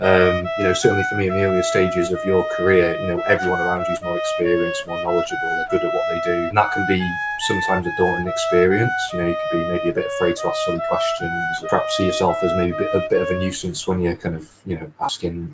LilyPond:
\new Staff \with { instrumentName = "clarinet" } { \time 4/4 \tempo 4 = 142 dis''4 e''4 fis''4 e''4~ | e''4 dis''2~ dis''8 e''8 | fis''4 e''8 dis''4 cis''4 dis''8 | e''8 fis''4 e''2 fis''8~ |
fis''8 gis''4 a''4 gis''4 e''8~ | e''8 fis''4 dis''2 cis''8~ | cis''8 dis''4 e''4 fis''4 dis''8~ | dis''4 e''4 dis''4 cis''4 | }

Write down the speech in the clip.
Um, you know, certainly for me in the earlier stages of your career, you know, everyone around you is more experienced, more knowledgeable, they're good at what they do. And that can be sometimes a daunting experience. You know, you could be maybe a bit afraid to ask silly questions, perhaps see yourself as maybe a bit, of a nuisance when you're kind of, you know, asking